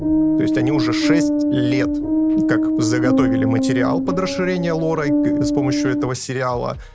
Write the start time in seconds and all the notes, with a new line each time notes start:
0.00 D#4
1.00 D4
2.03 D#4
3.03 C4
4.07 C#4
5.03 D4